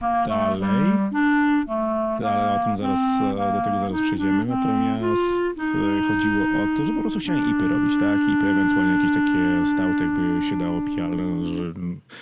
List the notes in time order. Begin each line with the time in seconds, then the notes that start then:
0.01 A#3
0.28 A3
0.58 G3
1.11 D4
1.66 A3
2.21 A#3
2.80 C4
3.35 A#3
3.90 D#4
4.16 D4
4.45 C4
4.99 F4
5.55 D#4
7.24 D4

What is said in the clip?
dalej, ale o tym zaraz, e, do tego zaraz przejdziemy. Natomiast e, chodziło o to, że po prostu chciałem IPy robić, tak? IPy, ewentualnie jakieś takie stałty, jakby się dało pijalne, że